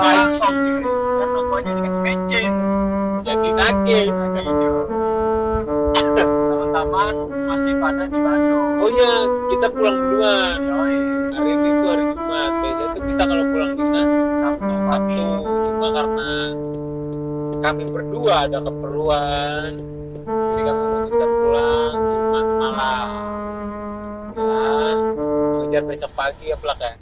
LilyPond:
\new Staff \with { instrumentName = "bassoon" } { \time 4/4 \tempo 4 = 74 d'8 cis'8 b4 fis4 g4 | a8 g8 fis8 d8 a4 d4~ | d4 cis'4 d'4 b4 | c'4 cis'4 d'4 e'4 |
cis'4 d'4 g4 a4 | d1~ | d4 a4 ais4 a4 | gis2 a4 d4 | }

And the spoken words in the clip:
aja cuy. Karena kuahnya dikasih mecin. Jadi nage. Nage cuy. Teman-teman masih pada di Bandung. Oh iya kita pulang duluan. Yoi. hari ini tuh hari Jumat. Biasanya tuh kita kalau pulang dinas Sabtu pagi. Sabtu. Cuma karena kami berdua ada keperluan jadi kami memutuskan pulang Jumat malam ya mengejar besok pagi ya plak ya